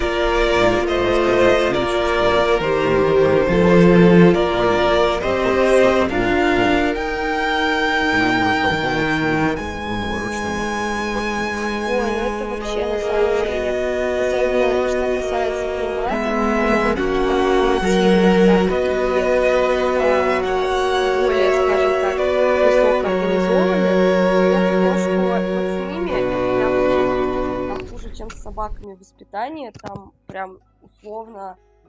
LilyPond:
<<
  \new Staff \with { instrumentName = "violin" } { \time 4/4 \tempo 4 = 69 d''4 dis''4 d''4 c''4~ | c''4 d''4 dis''4 f''4 | g''2. gis''4~ | gis''2~ gis''8 dis''4.~ |
dis''2~ dis''8 e''4 fis''8~ | fis''4. dis''4. e''8 fis''8~ | fis''8 e''4 d''4 cis''4.~ | cis''2 b'2 | }
  \new Staff \with { instrumentName = "violin" } { \time 4/4 ais'4 c''4 ais'2 | a'4 ais'4 c''4 ais'4~ | ais'2. b'4~ | b'1~ |
b'2.~ b'8 fis'8~ | fis'8 ais'4 b'2 cis''8~ | cis''4. b'4 ais'4.~ | ais'2 fis'2 | }
  \new Staff \with { instrumentName = "viola" } { \time 4/4 f'2. g'4 | f'2 g'4 f'4 | dis'1~ | dis'2~ dis'8 gis'4 fis'8~ |
fis'2~ fis'8 b4 cis'8~ | cis'8 fis'2.~ fis'8~ | fis'1~ | fis'2 d'2 | }
  \new Staff \with { instrumentName = "cello" } { \time 4/4 ais4 a4 ais4 dis4 | f4 ais4 c'4 d'4 | dis'2 dis4 gis4~ | gis2. ais8 b8~ |
b4. ais4 gis4 ais8~ | ais8 fis4 b2 ais8~ | ais4. b4 fis4.~ | fis2 b,2 | }
>>